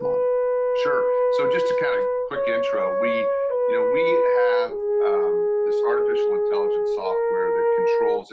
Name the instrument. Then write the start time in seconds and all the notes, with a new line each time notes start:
horn
0.00 B4
2.33 C#5
3.50 B4
4.69 G#4
7.02 A#4